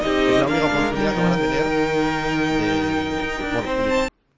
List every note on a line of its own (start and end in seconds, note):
0.00 0.44 C4
0.00 0.45 D#4
0.00 0.48 G4
0.00 0.45 D#5
0.44 0.66 A#3
0.44 0.91 D4
0.44 3.64 A#4
0.44 0.92 F5
0.71 0.94 G#3
0.91 1.16 G3
0.91 4.08 D#4
0.91 3.89 G5
1.16 1.36 F3
1.36 3.18 D#3
3.20 3.40 D#4
3.40 3.63 D4
3.64 4.08 C4
3.64 4.08 C5
3.89 4.08 A5